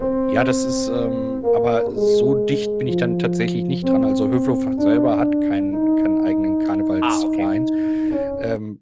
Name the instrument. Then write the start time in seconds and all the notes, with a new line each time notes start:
tuba
0.00 C4
1.42 A#3
1.95 G#3
2.87 F3
3.83 C4
4.77 D4
5.72 D#4
8.11 C#4